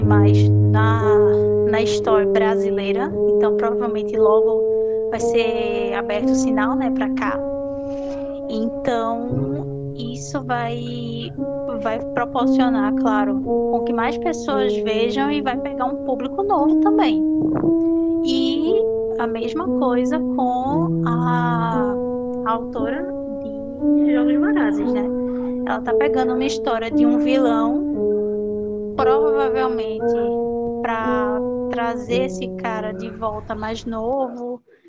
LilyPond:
\new Staff \with { instrumentName = "tuba" } { \time 4/4 \tempo 4 = 58 gis,4 gis4 g4 gis4 | a4 ais4 c'4 cis'4~ | cis'4 cis2 cis'4 | c'4 ais4 gis4 cis'4 |
dis'4 e'4 a4 b4 | e4 b4 cis'4 d'4 | b4 a4 d'4 gis4 | a4 ais4 b4 fis4 | }